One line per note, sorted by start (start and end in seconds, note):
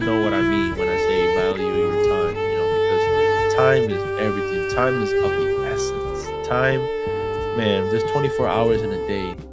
0.00 0.76 E4
0.76 1.54 A4
1.57 2.34 G#4
2.34 3.89 A4
3.89 6.23 G4
6.24 9.34 A4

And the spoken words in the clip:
know what I mean when I say value your time, you know, because time is everything. Time is of the essence. Time, man, there's 24 hours in a day,